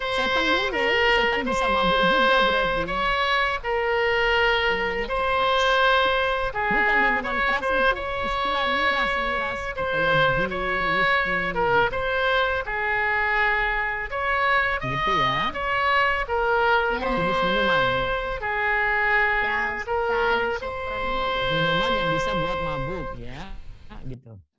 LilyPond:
\new Staff \with { instrumentName = "oboe" } { \time 4/4 \tempo 4 = 83 c''4 ais'4 c''2 | cis''4 ais'2 c''4~ | c''4 gis'4 cis''8 c''8 cis''4~ | cis''4. c''4 cis''4. |
ais'8 c''4 gis'2 cis''8~ | cis''8 dis''4 cis''4 ais'4 c''8~ | c''4. gis'2 ais'8~ | ais'8 c''2.~ c''8 | }